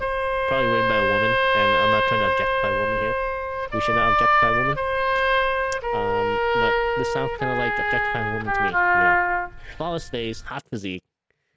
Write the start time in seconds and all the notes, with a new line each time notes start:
0.00 C5
3.71 D5
4.75 C5
5.82 A#4
7.39 G#4
8.45 G4
8.71 F4